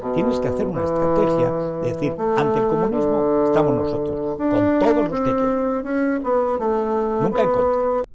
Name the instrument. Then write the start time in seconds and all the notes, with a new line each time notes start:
bassoon
0.00 B2
0.72 E3
2.17 A3
2.90 D3
4.37 D4
5.10 C4
5.83 C#4
6.23 B3
6.58 A3
7.30 B3